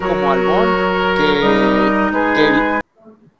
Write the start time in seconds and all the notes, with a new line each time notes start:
0.00 F#3 F#4 A#4 C#5
1.40 G3 D#4 D#5
2.11 G#3 G#4 B4